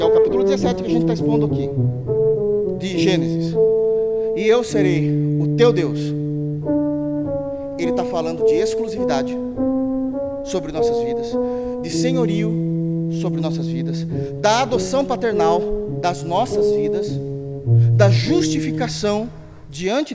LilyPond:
\new Staff \with { instrumentName = "tuba" } { \time 4/4 \tempo 4 = 102 a8 g8 fis8 e8 d8 cis8 b,8 a8 | gis8 fis8 e4 a2 | d2.~ d16 d'8.~ | d'16 cis'4 b4 a4 b8.~ |
b16 c'4 cis'4 ais4 b8.~ | b16 e2.~ e8. | cis4 fis4 gis4 cis4 | gis4 cis4 ais,4 dis4 | }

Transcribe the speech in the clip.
é o capítulo 17 que a gente está expondo aqui, de Gênesis. E eu serei o teu Deus. Ele está falando de exclusividade sobre nossas vidas, de senhorio sobre nossas vidas, da adoção paternal das nossas vidas, da justificação diante